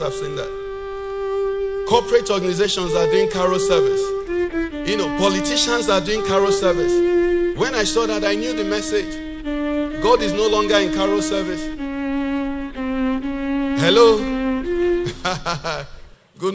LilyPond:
\new Staff \with { instrumentName = "viola" } { \time 4/4 \tempo 4 = 127 g'1~ | g'2 a'4 g'4~ | g'4 f'8 e'8 d'2~ | d'4 g'4 f'2 |
dis'1 | d'4 dis'8 d'8 dis'2~ | dis'4 cis'2 c'4 | cis'2 c'4 f'4 | }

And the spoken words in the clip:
have seen that? Corporate organizations are doing carol service. You know, politicians are doing carol service. When I saw that, I knew the message. God is no longer in carol service. Hello? Good